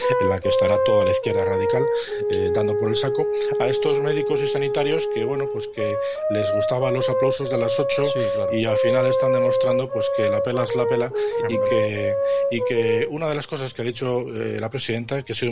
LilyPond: \new Staff \with { instrumentName = "horn" } { \time 4/4 \tempo 4 = 146 b'4 c''2 ais'4~ | ais'4 gis'2.~ | gis'1~ | gis'2 cis''4 dis''4~ |
dis''8 cis''8 c''4 cis''2~ | cis''4 c''2. | cis''4. c''8 ais'4 gis'8 ais'8 | c''4 cis''4. b'8 ais'4 | }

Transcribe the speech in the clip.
en la que estará toda la izquierda radical eh, dando por el saco, a estos médicos y sanitarios que, bueno, pues que les gustaban los aplausos de las ocho y al final están demostrando pues que la pela es la pela y que, y que una de las cosas que ha dicho eh, la presidenta, que ha sido